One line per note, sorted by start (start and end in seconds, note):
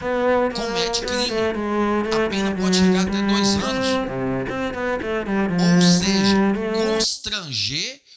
0.01 0.51 B3
0.51 1.02 A#3
1.04 1.29 B3
1.29 1.54 A3
1.55 2.05 G#3
2.05 2.31 A3
2.31 2.55 G3
2.55 3.06 F#3
3.08 3.59 G3
3.61 4.07 C4
4.07 4.46 C3
4.49 4.74 C4
4.74 4.99 B3
5.02 5.26 A3
5.26 5.49 G3
5.49 6.00 F3
6.03 6.54 G3
6.54 7.04 A3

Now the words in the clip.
comete crime. A pena pode chegar até dois anos. Ou seja, constranger